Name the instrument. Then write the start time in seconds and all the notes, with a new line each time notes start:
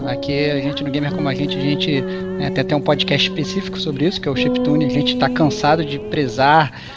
tuba
0.00 C#4
1.08 F#3
4.34 B3
5.43 G#3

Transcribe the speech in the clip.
Aqui a gente no Gamer Como a Gente, a gente né, tem até um podcast específico sobre isso, que é o Chiptune, a gente está cansado de prezar